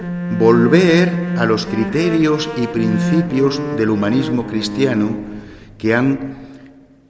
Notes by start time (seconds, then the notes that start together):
0.00 F3
1.65 G3
1.94 A3
2.21 A#3
2.75 F3
3.28 D3
3.85 D#3
4.39 G#2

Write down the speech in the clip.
volver a los criterios y principios del humanismo cristiano que han